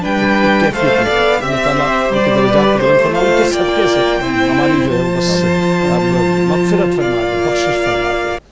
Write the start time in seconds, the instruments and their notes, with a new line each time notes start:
0.00 cello G3, viola D4, violin B4 G5
0.71 cello A3, viola A4, violin C5 F5
1.04 cello B3, violin D5
1.39 cello C4, viola G4, violin E5
1.76 violin C5
2.09 cello G3, violin D5
2.46 violin B4
2.77 cello A3, violin C5
3.15 viola F4, violin F5
3.50 cello A#3, violin D5 G5
4.20 cello C4, viola E4, violin C5
4.89 cello F3, viola F4, violin A5
7.00 cello A#3, violin D5 F5